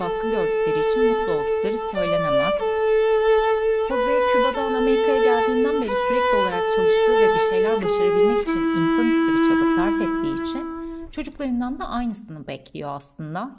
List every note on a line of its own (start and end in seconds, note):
0.00 1.94 A4
1.94 2.59 D5
2.59 3.90 A4
3.90 4.53 B4
4.53 5.84 A4
5.87 6.51 B4
6.51 7.81 A4
7.82 8.45 G#4
8.45 11.06 E4